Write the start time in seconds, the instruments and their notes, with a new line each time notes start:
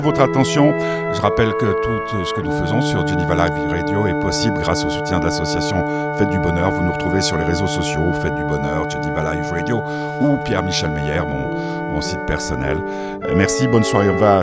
0.00 tuba E3, trombone E4, horn G#4, trumpet E5
1.20 tuba A3, horn A4, trumpet C#5
2.41 tuba D3, trombone D4, trumpet F#5
11.43 tuba E3
12.02 tuba F#3
12.62 tuba G3
13.21 tuba A3, trombone C#4, trumpet E5
13.81 horn G4